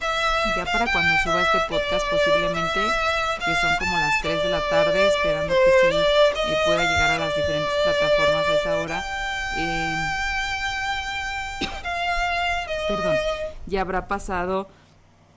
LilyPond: \new Staff \with { instrumentName = "violin" } { \time 4/4 \tempo 4 = 142 e''4. f''8 g''4 e''4 | d''2 e''2 | f''4 a''4 d''2~ | d''4 c''4 d''4 dis''4 |
f''4 d''2.~ | d''4 g''2.~ | g''1 | f''2 dis''2 | }